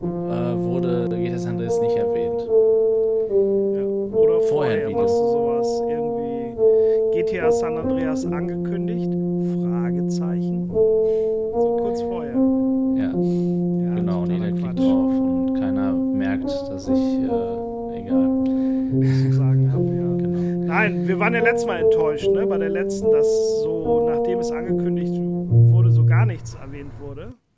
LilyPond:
\new Staff \with { instrumentName = "tuba" } { \time 4/4 \tempo 4 = 73 f2 ais4 a4 | g4 a4 ais2 | a4 ais8 c'8 f2~ | f4 a4 ais4 c'4 |
f2 c'2 | cis'8 c'8 ais4 c'4 c4 | f2 ais8 a8 g4 | a4 ais4 f4 ais,4 | }